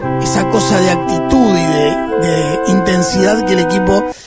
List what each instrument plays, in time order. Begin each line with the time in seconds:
0.00 tuba C3, clarinet E4, flute G4 C5
1.05 tuba C4, flute E5
2.06 tuba A3, flute C5 F#5
3.10 tuba B3, clarinet D#4, flute B4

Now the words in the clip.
esa cosa de actitud y de, de intensidad que el equipo